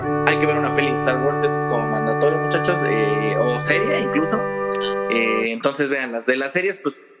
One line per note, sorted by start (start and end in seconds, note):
0.00 3.64 D3
0.00 3.64 F#4
0.00 3.64 A4
0.00 5.46 D5
3.64 5.46 G3
3.64 5.46 G4
3.64 5.46 B4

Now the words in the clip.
Hay que ver una peli de Star Wars, eso es como mandatorio muchachos, eh, o serie incluso. Eh, entonces vean, las de las series, pues